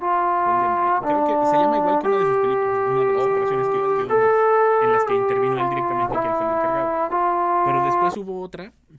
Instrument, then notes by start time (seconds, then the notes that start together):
trombone
0.00 F4
1.03 D4
2.03 G4
4.09 A4
5.07 G4
5.58 F4
6.13 E4
7.10 F4